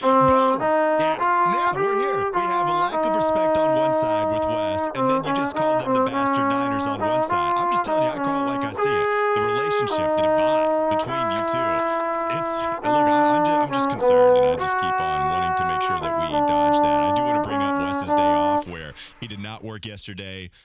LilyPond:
\new Staff \with { instrumentName = "trombone" } { \time 4/4 \tempo 4 = 103 c'4 dis'4 f'4 g'4 | f'4 dis'2.~ | dis'8 c'8 cis'8 dis'8 c'8 cis'4. | dis'8 f'4 dis'8 cis'4 gis'4~ |
gis'4 dis'2 e'4~ | e'2 d'4. cis'8 | b4 fis'2~ fis'8 e'8 | d'2 cis'4 d'4 | }